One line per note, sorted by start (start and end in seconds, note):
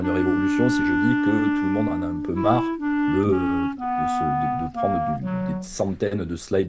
0.00 2.32 D4
2.32 2.77 E4
2.77 3.24 D4
3.27 3.74 C#4
3.76 4.71 B3
4.71 5.18 A#3
5.18 5.66 F#3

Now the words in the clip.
une révolution si je dis que tout le monde en a un peu marre de, de, se- de- de prendre du- des centaines de slides